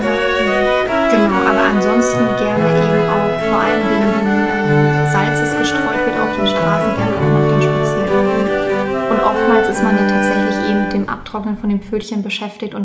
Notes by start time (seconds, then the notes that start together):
0.00 A#3 F#4 C#5
0.45 B3 D#5
0.64 B4
0.86 C#4 E4 A#4 E5
1.11 G#4
1.30 A#3 C#4 F#4 F#5
1.47 E5
1.70 B3 D#5
2.13 B2
2.54 E3 G#4 E5
3.39 A3 C#4 A4
3.61 B3 D4
3.80 C#4 E4
4.04 A3 C#4
4.23 D4 F#5
4.64 D3
5.55 D4
5.70 C#4
5.92 B3 B4
6.13 A3
6.35 G3 E5
6.57 E3 C#4
6.68 B3
6.79 A3 C#4
6.95 A2 A4 D5
7.10 G4
7.17 D3 F#4
7.24 A3
8.06 G3 B3 G4
8.25 A3 C4
8.47 B3 D4
8.68 G3 B3
8.86 C4
8.92 E5
9.11 B3
9.32 A3 A4 F#5
9.73 G3 D4 B4 G5